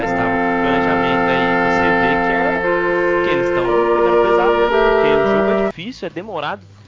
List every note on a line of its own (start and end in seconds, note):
0.00 3.65 F3
0.00 2.62 C4
0.00 3.62 A4
0.00 2.59 F5
2.62 4.69 F4
2.62 3.66 C5
3.63 4.67 A#3
3.63 5.70 A#4
3.63 4.70 D5
4.67 5.19 A3
4.67 5.71 G4
4.67 5.71 E5
5.22 5.71 G3